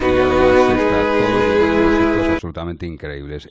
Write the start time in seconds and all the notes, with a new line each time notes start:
0.00 B3 D#4 F#4 B4
0.77 G#3 G#4
1.60 E4